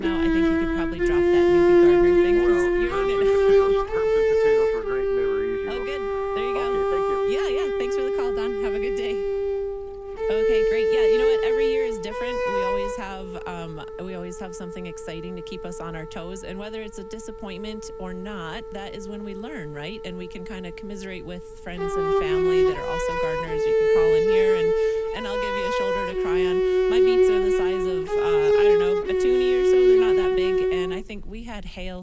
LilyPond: \new Staff \with { instrumentName = "viola" } { \time 4/4 \tempo 4 = 62 e'4 f'2 g'4 | a'4 g'2.~ | g'2~ g'8 a'4.~ | a'8 b'4 a'2~ a'8~ |
a'1~ | a'2~ a'8 g'8 fis'8 b'8~ | b'16 a'4.~ a'16 b'4 fis'4~ | fis'4 gis'4 fis'2 | }